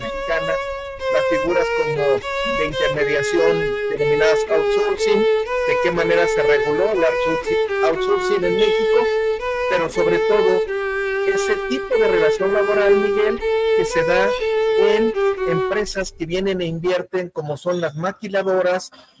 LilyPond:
\new Staff \with { instrumentName = "violin" } { \time 4/4 \tempo 4 = 121 cis''2 c''4 ais'4 | gis'8 cis''4 c''8 gis'2 | a'4 gis'4 a'4 b'4 | a'2 b'4 a'8 g'8 |
fis'4 a'2 b'4 | a'4. g'2~ g'8 | a'4 g'2 a'4 | b'4 a'4. g'8 fis'4 | }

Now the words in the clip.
mexicana, las figuras como de intermediación denominadas outsourcing, de qué manera se reguló el outsourcing en México pero sobre todo ese tipo de relación laboral, Miguel, que se da en empresas que vienen e invierten, como son las maquiladoras